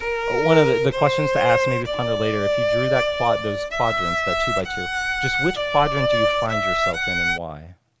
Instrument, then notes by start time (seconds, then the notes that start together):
violin
0.00 A#4
0.91 C5
1.85 D5
3.70 E5
4.64 F#5
5.56 D5
6.49 E5
6.93 F#5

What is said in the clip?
Uh, one of the, the, questions to ask, maybe ponder later, if you drew that quad, those quadrants, that two by two, just which quadrant do you find yourself in and why?